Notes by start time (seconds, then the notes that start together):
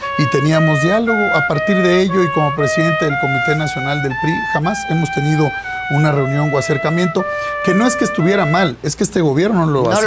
0.00 C#5
0.52 D#5
1.06 F5
1.52 D#5
2.07 C#5
2.57 D#5
3.09 F5
3.57 F#5
4.09 A5
4.63 G5
5.63 F#5
6.15 E5
7.17 D5
8.19 E5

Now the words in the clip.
y teníamos diálogo. A partir de ello y como presidente del Comité Nacional del PRI, jamás hemos tenido una reunión o acercamiento, que no es que estuviera mal, es que este gobierno no lo No hace.